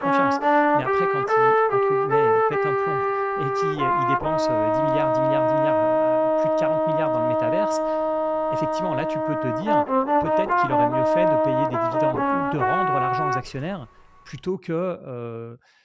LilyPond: \new Staff \with { instrumentName = "trombone" } { \time 4/4 \tempo 4 = 143 cis'4 d'4 g'4 a'4 | g'4 a'4 g'2~ | g'4 f'4 dis'2~ | dis'1~ |
dis'1~ | dis'2. d'8 c'8 | d'8 dis'8 f'8 d'8 dis'2 | e'8 dis'8 cis'4 fis'2 | }